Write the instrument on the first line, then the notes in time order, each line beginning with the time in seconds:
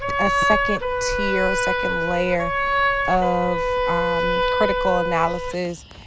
oboe
0.00 C#5
0.80 B4
2.38 C#5
3.20 B4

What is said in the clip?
a second tier, a second layer of um, critical analysis